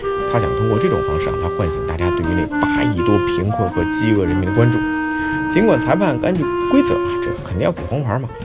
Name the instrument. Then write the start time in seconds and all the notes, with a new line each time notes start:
clarinet
0.01 G4
1.98 F4
2.22 D#4
2.48 D4
2.94 F4
3.46 A#3
3.70 D#4
4.20 D4
4.42 D#4
6.38 F4